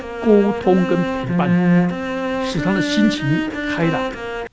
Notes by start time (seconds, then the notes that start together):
0.00 A#3
0.63 C4
1.28 F3
1.89 C4
2.57 D4
3.17 D#4
3.54 D4
3.81 C4
4.13 A#3